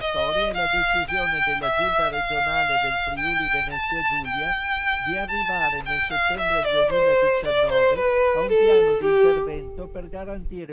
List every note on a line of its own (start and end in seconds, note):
0.00 0.53 D#5
0.54 1.07 F5
1.07 1.60 G5
1.62 2.12 E5
2.12 3.16 F5
3.16 3.69 G5
3.70 4.24 A5
4.24 5.28 G5
5.28 5.81 A5
5.85 6.10 G5
6.10 6.36 F5
6.38 6.64 E5
6.64 6.90 D5
6.90 7.43 C5
7.45 7.69 D5
7.69 7.95 C5
7.95 8.49 B4
8.49 9.01 A4
9.01 9.54 G4